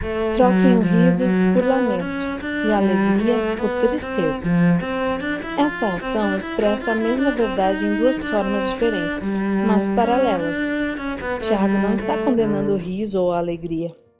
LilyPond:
\new Staff \with { instrumentName = "cello" } { \time 4/4 \tempo 4 = 150 a4 fis4 f4 fis4 | b4 cis'4 d'4 g4 | a4 b4 c'4 f4 | c'4 d'8 e'8 f'4 c'8 d'8 |
e'8 c'8 f'8 e'8 d'8 c'8 dis'4~ | dis'8 d'8 c'4 d'4 g4~ | g4 cis'4 d'4. cis'8 | b8 a8 g4 a4 d4 | }